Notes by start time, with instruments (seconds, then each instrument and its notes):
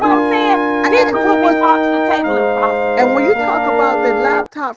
0.00 tuba D4, trombone F4, horn A#4, trumpet G#5
1.12 trombone D#4, tuba D#4, trumpet G5
2.23 tuba G#3, horn C5, trumpet F5
3.32 tuba A#3, trombone D4, horn A#4
3.89 horn G#4